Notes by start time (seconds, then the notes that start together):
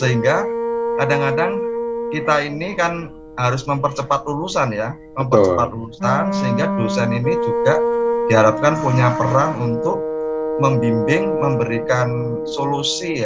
0.00 A#3
2.39 D#3
5.99 G3
7.22 A#3
8.41 D#4
9.57 D#3